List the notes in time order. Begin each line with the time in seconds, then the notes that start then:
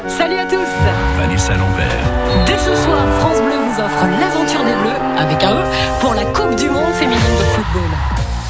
0.00 F#3 C#4 A#4 F#5
2.01 B3 F#4 D5
2.46 D4
2.65 A3
2.84 G3 B4 E5
3.27 A3 C#4 A4
3.67 D3 D4 F#5
4.54 B3 G4 D5
4.96 C4 D#5
5.40 C3
5.94 C4
6.14 A#3
6.33 A3 F4 F5
6.56 G3
6.73 F3 A4
6.81 F4
7.19 A#3 A#4 D5
7.41 A4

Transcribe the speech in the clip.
Salut à tous Vanessa Lambert. Dès ce soir, France Bleu vous offre l'aventure des Bleus, avec un E, pour la Coupe du Monde féminine de football.